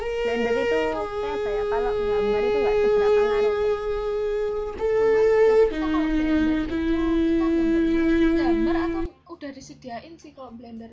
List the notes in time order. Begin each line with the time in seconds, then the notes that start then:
0.00 A#4
0.93 G#4
4.78 A4
5.71 D#4
6.70 E4